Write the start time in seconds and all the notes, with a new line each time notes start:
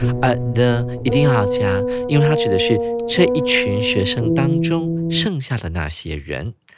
0.00 B2
1.07 B3
2.11 A#3
3.14 B3
4.22 E3